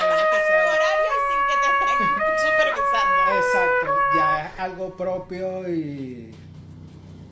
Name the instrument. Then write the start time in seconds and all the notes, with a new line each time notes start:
trumpet
0.00 D#5
1.09 C#5
2.18 D#5
2.76 C#5
3.30 B4
3.86 C#5